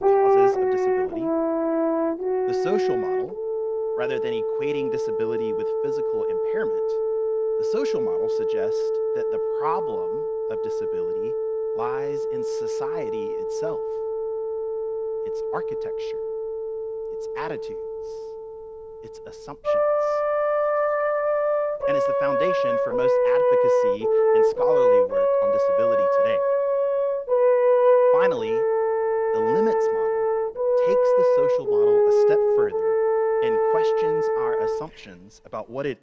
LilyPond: \new Staff \with { instrumentName = "horn" } { \time 4/4 \tempo 4 = 55 g'8 fis'8 e'4 fis'4 a'4~ | a'1~ | a'1~ | a'1~ |
a'2 d''2 | cis''4 b'4 a'8 b'8 cis''4~ | cis''4 b'4 a'2 | b'4 gis'4 a'2 | }